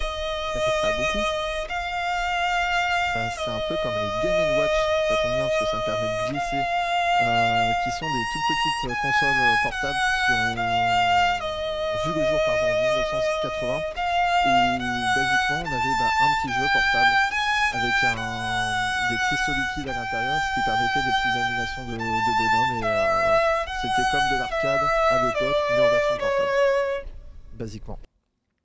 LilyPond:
\new Staff \with { instrumentName = "violin" } { \time 4/4 \tempo 4 = 71 dis''2 f''2 | dis''2.~ dis''8 f''8~ | f''4. ais''4 gis''4 fis''8~ | fis''8 f''4 dis''2~ dis''8~ |
dis''8 f''4 fis''4 a''4 g''8~ | g''8 gis''8 g''8 fis''2 g''8~ | g''2 a''4 e''4 | fis''4 e''4 d''4 cis''4 | }